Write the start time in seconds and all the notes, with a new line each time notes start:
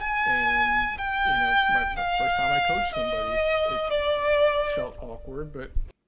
0.00 G#5
0.97 G5
1.96 F5
2.92 D#5
3.89 D5